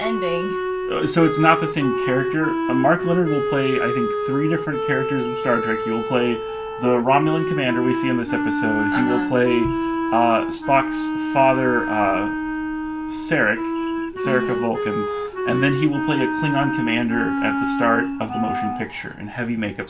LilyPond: \new Staff \with { instrumentName = "clarinet" } { \time 4/4 \tempo 4 = 102 fis'2 gis'4 fis'4 | e'4 fis'8 gis'2~ gis'8 | a'1 | fis'4 e'4 d'2 |
e'2 dis'2~ | dis'2. e'4 | fis'4 gis'4 fis'4 dis'4~ | dis'4 cis'2 b4 | }